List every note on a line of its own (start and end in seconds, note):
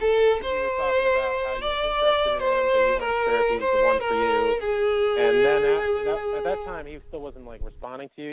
0.00 0.40 A4
0.42 1.61 C5
1.61 2.39 D5
2.39 2.99 C5
2.99 3.59 A#4
3.59 3.99 C5
3.99 4.59 A#4
4.59 6.79 G#4